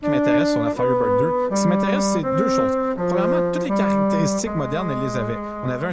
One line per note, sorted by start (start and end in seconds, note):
0.02 0.76 D4
0.76 1.49 B3
1.49 2.22 G3
2.22 2.96 C4
2.96 3.68 F3
3.68 4.42 G3
4.45 5.91 G#3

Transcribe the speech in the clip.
qui m'intéresse sur la Firebird 2. Ce qui m'intéresse, c'est deux choses. Premièrement, toutes les caractéristiques modernes, elle les avait. On avait un